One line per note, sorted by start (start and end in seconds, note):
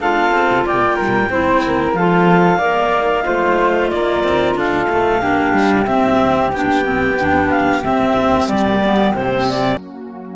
0.00 0.31 D4
0.00 1.30 F4
0.00 0.65 A4
0.00 0.66 F5
0.31 0.64 C4
0.66 0.99 A#3
0.66 0.96 D5
0.66 1.94 G5
0.96 1.29 G3
0.96 1.28 A#4
1.29 1.93 C4
1.29 1.95 E4
1.29 1.63 C5
1.66 1.98 A#4
1.93 2.58 F3
1.93 2.60 F4
1.93 2.57 A4
1.93 3.88 F5
2.57 3.24 A#3
2.57 3.23 A#4
2.57 3.23 D5
3.23 3.91 A3
3.23 5.19 F4
3.23 3.90 C5
3.88 4.23 A#3
3.88 4.57 A#4
3.88 4.54 D5
4.23 4.54 C4
4.54 4.87 D4
4.54 5.21 A4
4.54 5.85 F5
4.89 5.21 A3
5.20 5.53 A#3
5.20 5.86 D4
5.20 9.77 G4
5.53 5.86 G3
5.85 6.52 C4
5.85 6.53 C4
5.85 6.51 E5
6.52 7.83 B3
6.52 6.83 D4
6.52 7.49 G5
6.83 7.15 C4
7.19 7.82 D4
7.49 7.82 F5
7.82 8.79 C4
7.82 8.47 C4
7.82 8.48 E5
8.47 9.12 G3
8.47 9.13 D5
8.83 9.15 B3
9.14 9.77 C3
9.14 9.77 C4
9.14 9.47 C5
9.49 9.77 D5